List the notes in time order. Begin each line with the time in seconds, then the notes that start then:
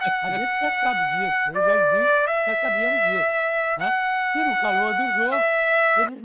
0.00 F#5
1.54 D5
2.27 E5
3.79 F#5
5.31 E5